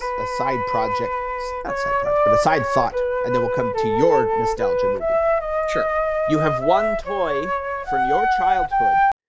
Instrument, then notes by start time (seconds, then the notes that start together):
flute
0.00 B4
1.66 C#5
2.04 D5
2.47 C#5
2.92 B4
3.74 A4
4.57 B4
4.99 E5
5.40 D#5
6.60 E5
7.04 C#5
7.85 F#5
8.70 G5